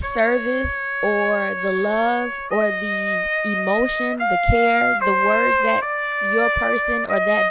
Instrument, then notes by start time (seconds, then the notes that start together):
trumpet
0.02 C#5
2.50 D#5
4.19 F5
5.00 C5
5.81 D5
7.08 D#5